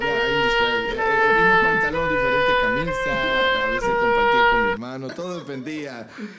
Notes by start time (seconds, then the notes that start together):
0.00 A#4
0.97 A4
1.92 B4
2.86 C5
3.81 A#4